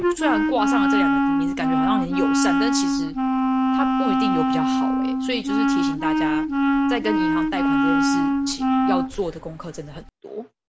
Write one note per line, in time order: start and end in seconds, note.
0.00 0.13 F4
0.18 0.53 D#4
0.53 1.56 C#4
1.56 2.07 C4
2.07 3.11 C#4
3.14 5.44 C4
5.44 5.95 C#4
5.96 6.47 D#4
6.47 6.99 C#4
7.01 7.51 D#4
7.51 8.54 C#4
8.56 9.08 C4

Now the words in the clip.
虽然挂上了这两个名字，感觉好像很友善，但其实他不一定有比较好诶。所以就是提醒大家，在跟银行贷款这件事情要做的功课真的很多。